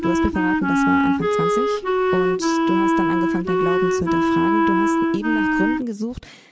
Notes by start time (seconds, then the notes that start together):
0.00 E4
0.32 D#4
0.60 C#4
1.19 G#4
1.82 F#4
2.38 E4
3.44 F#4
4.03 E4
5.20 D#4